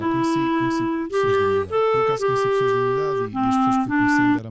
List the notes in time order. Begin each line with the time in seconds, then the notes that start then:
0.00 E4
1.10 G4
1.69 A4
2.19 G4
3.32 C4
3.87 D4